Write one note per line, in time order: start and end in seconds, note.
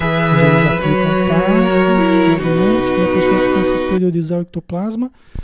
0.00 0.77 E3
0.00 0.78 G#4
0.00 1.60 B4
0.00 0.80 E5
0.81 2.38 F#3
0.81 1.97 F#4
0.81 2.41 C#5
1.62 2.38 A#4
1.97 2.37 E4
2.38 3.98 B2
2.38 3.98 D#4
2.38 3.98 F#4
2.38 3.98 B4